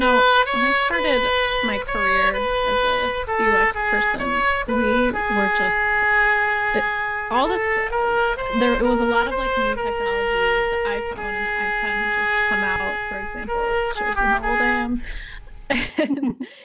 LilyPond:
\new Staff \with { instrumentName = "oboe" } { \time 4/4 \tempo 4 = 129 b'4 cis''4 b'2 | cis''4 b'2 a'4 | gis'4 cis''4 b'4 gis'4~ | gis'1 |
a'4 ais'4 c''4 ais'4 | c''4 ais'2. | gis'1~ | gis'4 ais'4 gis'8 g'8 gis'4 | }